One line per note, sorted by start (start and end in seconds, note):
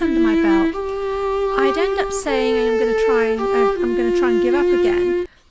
0.00 0.73 E4
0.73 2.23 G4
2.26 3.38 A4
3.38 3.75 G4
3.75 5.25 F4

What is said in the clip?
under my belt. I'd end up saying I'm going to try and I'm going to try and give up again.